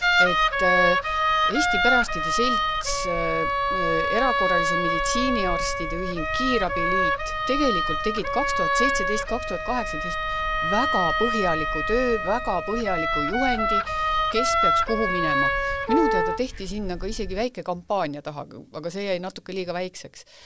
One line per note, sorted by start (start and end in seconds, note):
0.01 0.25 F5
0.25 0.50 D#5
0.51 1.02 C#5
1.03 1.53 D#5
1.53 2.04 F5
2.07 2.84 D#5
2.84 6.15 C#5
6.15 6.66 D#5
6.68 7.17 C#5
7.17 8.20 D#5
8.23 9.25 C#5
9.26 12.83 D#5
12.83 13.32 E5
13.32 13.57 F#5
13.57 13.83 E5
13.85 14.34 D#5
14.34 14.85 E5
14.86 15.87 C#5
15.87 16.39 A4